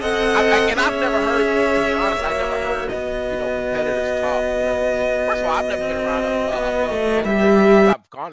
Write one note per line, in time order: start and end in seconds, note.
0.00 0.73 C4
0.00 0.74 A4
0.00 0.72 D#5
0.00 0.74 F#5
0.73 2.15 C#4
0.73 2.19 G#4
0.73 2.91 C#5
0.73 2.88 E5
2.15 2.88 A#3
2.15 7.25 F#4
2.88 5.80 B3
2.88 7.93 B4
2.88 7.22 D#5
5.80 6.52 C4
6.53 6.89 B3
6.89 7.24 A3
7.24 7.93 G3
7.24 7.93 G4
7.24 7.93 E5